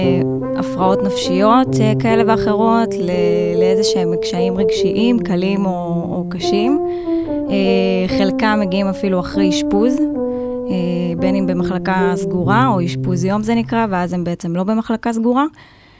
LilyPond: \new Staff \with { instrumentName = "tuba" } { \time 4/4 \tempo 4 = 145 c4 c'4 b4 c'4 | c4 g2~ g8 gis8~ | gis8 a2 ais8 a8 g8~ | g8 f2. f'8~ |
f'4 e'8 d'8 c'8 ais4 c'8~ | c'8 cis'2 d'4.~ | d'8 b2~ b8 c'4 | f4 g4 c2 | }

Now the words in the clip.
הפרעות נפשיות כאלה ואחרות, לאיזה שהם קשיים רגשיים, קלים או, או קשים. חלקם מגיעים אפילו אחרי אשפוז, בין אם במחלקה סגורה או אשפוז יום זה נקרא, ואז הם בעצם לא במחלקה סגורה.